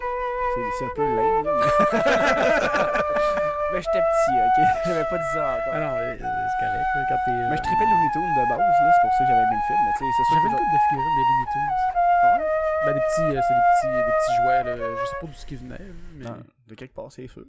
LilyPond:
\new Staff \with { instrumentName = "flute" } { \time 4/4 \tempo 4 = 126 b'2 a'4 d''4 | e''4. d''2~ d''8 | e''4 fis''4 e''2~ | e''4 fis''2. |
a''4 gis''4 f''4 fis''4 | gis''4 ais''4 gis''4 ais''4 | gis''8 fis''8 f''4 dis''2 | f''4 dis''4 f''8. dis''16 cis''4 | }